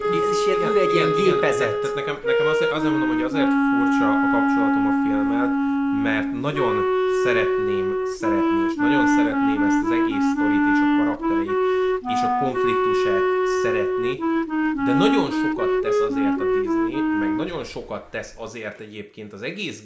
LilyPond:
\new Staff \with { instrumentName = "clarinet" } { \time 4/4 \tempo 4 = 110 gis'1 | ais'4 dis'4 cis'2~ | cis'1 | fis'2. e'4 |
d'4 cis'8 d'8 e'8 cis'8 d'4~ | d'8 e'8 fis'4 b4 fis'4~ | fis'2 e'8 dis'8 cis'4 | dis'8 fis'8 gis'8 cis'8 fis'8 e'8 dis'4 | }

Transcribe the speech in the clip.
ez is ilyen, ül egy ilyen gépezet. Tehát nekem, nekem azért, azért mondom, hogy azért furcsa a kapcsolatom a filmmel, mert nagyon szeretném szeretni, és nagyon szeretném ezt az egész sztorit és a karaktereit és a konfliktusát szeretni, de nagyon sokat tesz azért a Disney, meg nagyon sokat tesz azért egyébként az egész